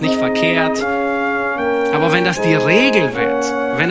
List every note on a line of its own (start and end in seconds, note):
0.00 0.78 C4
0.00 0.78 D#4
0.00 1.57 G#4
0.00 0.80 D#5
0.78 1.56 C#4
0.78 2.36 C#4
0.78 1.57 F5
1.56 2.34 A#3
1.56 2.34 A#4
1.56 2.34 G5
2.34 3.12 G#3
2.34 3.11 D#4
2.34 3.10 C5
2.34 3.12 G#5
3.10 3.89 A#3
3.10 3.89 C#4
3.10 3.87 C#5
3.10 3.89 F#5